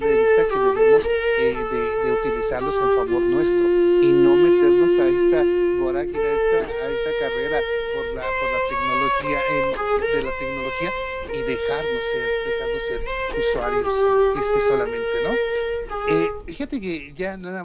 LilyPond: \new Staff \with { instrumentName = "viola" } { \time 4/4 \tempo 4 = 117 a'4 g'8 a'8 ais'4 a'4~ | a'4 g'4 f'2~ | f'1 | a'4 ais'2. |
c''4 cis''4 c''4 gis'8 ais'8 | c''2 ais'2~ | ais'4. c''8 ais'8 gis'8 g'4 | gis'4 ais'2 gis'4 | }